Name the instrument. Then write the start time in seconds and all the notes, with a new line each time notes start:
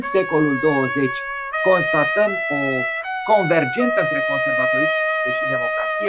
trumpet
0.02 C#5
1.52 D#5
2.26 E5
3.03 F#5
3.79 D#5